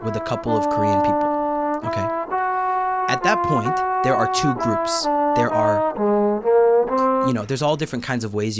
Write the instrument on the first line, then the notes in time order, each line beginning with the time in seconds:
trombone
0.00 E4
0.46 D4
1.81 E4
2.30 F#4
3.21 F4
3.64 F#4
4.58 E4
5.02 D4
5.49 D#4
5.96 G#3
6.41 A#3
6.88 C4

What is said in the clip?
with a couple of Korean people. Okay. At that point, there are two groups. There are, you know, there's all different kinds of ways